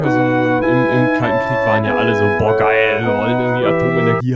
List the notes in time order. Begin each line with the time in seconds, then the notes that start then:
0.00 D#4 F#4 B4 F#5
0.61 E4 G#5
0.90 D#4
1.21 C#4 C#5 A5
1.82 B3 G#4 G#5
2.40 A3 C#5 F#5
3.04 B3 D#4 B4
3.60 E3 G4 E5
3.93 A#4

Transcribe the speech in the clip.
ja so einen, im, im Kalten Krieg waren ja alle so, boah, geil, wir wollen irgendwie Atomenergie